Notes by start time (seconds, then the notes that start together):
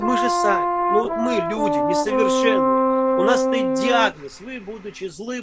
0.00 F4
1.06 E4
1.56 D4
2.06 C4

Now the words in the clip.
мы же сами, ну вот мы люди несовершенные, у нас стоит диагноз, вы, будучи злы,